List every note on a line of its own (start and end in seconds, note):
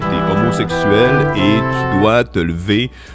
0.00 1.01 E3
0.00 0.67 G3
0.00 0.70 B3
0.00 0.67 E4
0.67 1.35 B3
0.67 1.73 E4
0.67 1.37 G4
1.04 1.38 D3
1.35 2.06 C3
1.35 2.04 C4
1.35 2.06 A4
1.73 2.06 F#4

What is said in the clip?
t'es homosexuel et tu dois te lever